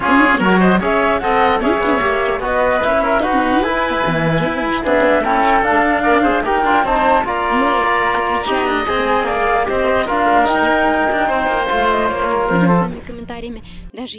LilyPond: <<
  \new Staff \with { instrumentName = "flute" } { \time 4/4 \tempo 4 = 149 cis''4. dis''8 e''4 fis''4 | e''2 dis''4 e''4 | fis''4 gis''2. | e''4 g''4 f''2 |
g''4 a''4 ais''2~ | ais''2 gis''4 f''4 | dis''4 f''4 g''2~ | g''4 f''8 dis''8 cis''4 c''4 | }
  \new Staff \with { instrumentName = "oboe" } { \time 4/4 gis'4 ais'8 c''8 cis''4 dis''4 | cis''2 b'4. ais'8 | b'1 | gis'4 a'2 d''8 c''8 |
ais'4 c''4 d''2~ | d''4 dis''2 d''4 | c''4 ais'2. | c''2~ c''8 ais'4 a'8 | }
  \new Staff \with { instrumentName = "trombone" } { \time 4/4 f'4 fis'4 gis'4 a'4 | gis'4 g'4 fis'4 e'4 | fis'4 e'2. | b4 e'4 d'4 ais'8 gis'8 |
g'8 f'8 dis'4 f'2~ | f'4 g'4 gis'2 | g'4 f'4 dis'2~ | dis'4 f'2. | }
  \new Staff \with { instrumentName = "cello" } { \time 4/4 cis'4 fis4 cis'4 c'4 | cis'8 b8 ais4 b4 cis'4 | dis'4 e'4 e4 e'4 | d'4 cis'4 d'2 |
dis'8 d'8 c'4 ais2~ | ais4 dis'8 d'8 c'4 ais4 | c'4 d'4 dis'4. d'8 | c'8 ais8 a4 ais4 f4 | }
>>